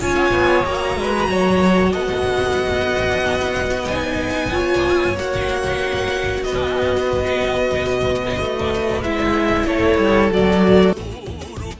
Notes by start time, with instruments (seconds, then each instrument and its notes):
0.00 cello C#4, viola F4, violin C#5 G#5
0.31 cello B3
0.65 cello A#3, viola F#4, violin A#5
0.95 cello G#3, violin B4
1.28 cello F#3, violin C#5
1.92 cello B3, violin D#5 F#5
3.87 viola D#4, violin G#5
4.51 viola F4, violin C#5
5.13 cello A#3, viola F#4, violin F#5
6.43 cello B3, violin B4 D#5
7.74 cello B2
8.40 cello A3
9.01 cello G#3, viola E4, violin E5
9.66 cello A3, violin A4 C#5
9.98 cello G3
10.31 cello F#3, viola F#4, violin D5